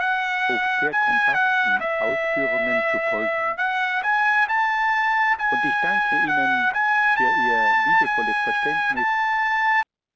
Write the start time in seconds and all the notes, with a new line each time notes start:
0.00 F#5
0.91 G#5
1.34 F#5
1.80 E5
3.57 F#5
4.02 G#5
4.48 A5
5.38 G#5
6.27 F#5
6.73 G#5
7.16 A5
8.05 G#5
8.96 A5